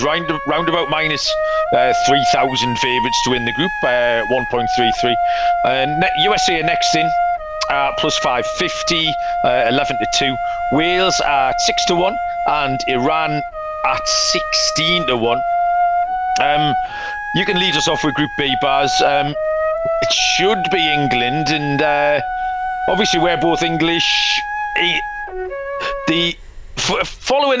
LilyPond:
\new Staff \with { instrumentName = "flute" } { \time 4/4 \tempo 4 = 73 cis''4. dis''8 f''4 ais''4 | gis''4. fis''8 f''4 fis''4 | f''4 dis''2 f''4~ | f''1~ |
f''8 dis''2 f''4 fis''8~ | fis''8 gis''2 fis''4 dis''8 | e''8 fis''4.~ fis''16 gis''8. fis''4~ | fis''4 gis''4.~ gis''16 fis'16 cis''4 | }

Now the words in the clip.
round, round about minus, uh, 3,000 favourites to win the group, uh, 1.33. Uh, USA are next in. Uh, plus 550, uh, 11 to 2. Wales at 6 to 1, and Iran at 16 to 1. Um, you can lead us off with Group B, Baz. Um, it should be England, and uh, obviously we're both English. The following